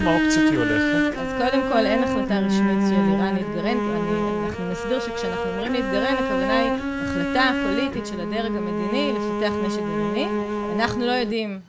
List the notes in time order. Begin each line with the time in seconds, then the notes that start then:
0.00 D#4
0.56 D4
1.15 C4
2.27 G3
3.40 G#3
4.52 A#3
5.67 C4
6.79 C#4
7.94 G#3